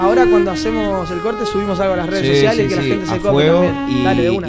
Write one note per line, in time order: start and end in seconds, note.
0.00 0.46 F4
0.46 0.91 D#4
0.91 1.86 G#4
1.88 3.30 D#4
3.33 4.23 C#4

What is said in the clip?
ahora cuando hacemos el corte subimos algo a las redes Sí, sociales sí, y que la gente se a cope fuego. también. Y, Dale, de una.